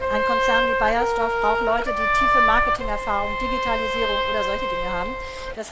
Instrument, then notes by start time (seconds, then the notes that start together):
oboe
0.00 C5
0.96 A#4
1.85 D5
2.79 C5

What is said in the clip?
Ein Konzern wie Bayersdorf braucht Leute, die tiefe Marketingerfahrung, Digitalisierung oder solche Dinge haben. Das